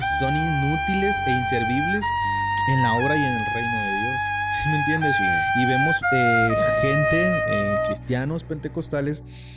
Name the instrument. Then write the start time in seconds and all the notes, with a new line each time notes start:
trumpet
0.00 G5
2.00 A#5
3.00 G#5
5.00 G5
6.01 F5
6.49 D#5